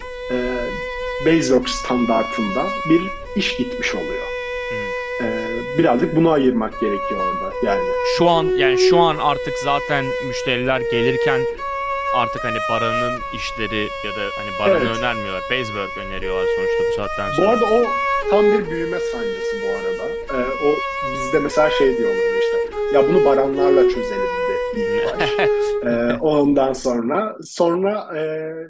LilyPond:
\new Staff \with { instrumentName = "viola" } { \time 4/4 \tempo 4 = 74 b'2 cis''2 | b'1~ | b'16 cis''4 b'4 fis'4 b'8.~ | b'4~ b'16 ais'4 cis''4 dis''8.~ |
dis''16 cis''2.~ cis''8. | ais'4 dis''4 cis''8 gis'8 ais'4~ | ais'4 cis''4. b'8 ais'4 | gis'4 fis'8 b'4 ais'8 gis'4 | }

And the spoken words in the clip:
e, Baseworks standartında bir iş gitmiş oluyor. Hmm. Ee, birazcık bunu ayırmak gerekiyor orada yani. Şu an yani şu an artık zaten müşteriler gelirken artık hani Baran'ın işleri ya da hani Baran'ı Evet. önermiyorlar. Basework öneriyorlar sonuçta bu saatten sonra. Bu arada o tam bir büyüme sancısı bu arada. Ee, o bizde mesela şey diyorlardı işte. Ya bunu baranlarla çözelim de ilk baş. Ee, ondan sonra sonra e,